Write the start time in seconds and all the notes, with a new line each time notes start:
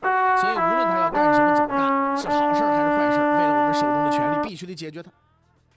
0.03 F#4
0.56 E4
1.13 D4
1.68 C#4
2.26 D4